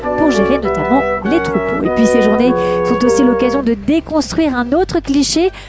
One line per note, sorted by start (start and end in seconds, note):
0.00 0.32 B3
0.00 0.30 D4
0.00 0.61 F#4
0.00 0.63 D5
0.32 0.62 A3
0.32 0.60 C#4
0.60 1.21 G3
0.60 1.20 B3
0.60 1.21 B4
0.60 1.23 E5
1.21 1.81 F#3
1.21 1.83 C#4
1.21 1.80 A#4
1.21 1.53 F#5
1.53 1.82 E5
1.80 3.02 B3
1.80 2.42 B3
1.80 2.40 F#4
1.80 2.44 D#5
2.42 3.02 F3
2.42 3.00 G#4
2.42 3.67 C#5
3.00 3.64 G3
3.00 3.62 A#3
3.00 3.60 A#4